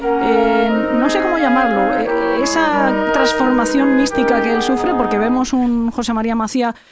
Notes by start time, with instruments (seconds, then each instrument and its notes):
0.00 bassoon A#3, clarinet C#4, oboe A#4, flute F#5
0.35 flute F5
0.68 bassoon C4, clarinet D#4, flute D#5
1.02 oboe G#4
1.34 clarinet C#4, bassoon C#4, flute F5
1.69 bassoon C4, clarinet D#4
2.03 bassoon A#3, clarinet E4, oboe G4, flute C#5
2.38 bassoon G#3, oboe G#4
2.70 bassoon G3, clarinet D#4, oboe A#4, flute D#5
3.06 bassoon D#3
3.42 bassoon G#3, flute B4
3.76 oboe G#4
4.09 bassoon D#3, clarinet C#4, oboe G4, flute A#4
4.42 clarinet B3, flute G#4
4.75 bassoon G#2, oboe D#4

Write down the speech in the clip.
eh, no sé cómo llamarlo, eh, esa transformación mística que él sufre, porque vemos un José María Macía